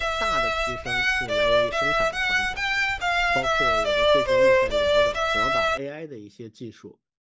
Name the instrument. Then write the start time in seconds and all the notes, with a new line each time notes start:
violin
0.00 E5
0.85 F#5
1.28 D5
1.72 E5
2.12 F#5
2.55 G5
3.00 F5
3.43 E5
3.84 D5
4.26 C5
4.70 D5
5.14 E5